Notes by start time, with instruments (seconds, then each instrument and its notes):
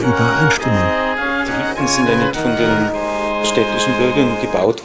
0.00 cello A#3, trombone C#4, oboe A#4 F#5
0.57 cello C4, trombone D#4, oboe G#4 D#5
1.16 trombone C#4, cello C#4, oboe F5
1.47 trombone D#4, oboe F#5
1.75 cello C#3, trombone F4, oboe C#5 G#5
2.05 oboe B4
2.33 cello D#3, trombone D#4, oboe A#4 F#5
2.92 cello G#3, oboe C5 G#5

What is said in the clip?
Übereinstimmung. Die Hütten sind ja nicht von den städtischen Bürgern gebaut